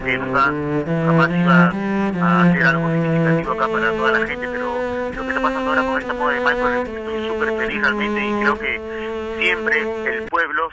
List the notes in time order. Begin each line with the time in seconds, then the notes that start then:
0.00 C3
0.43 D3
0.86 E3
1.28 F3
1.71 G3
2.14 F3
2.58 E3
3.44 A3
4.27 B3
5.15 C4
6.01 B3
6.86 A3
7.72 G#3
8.56 A3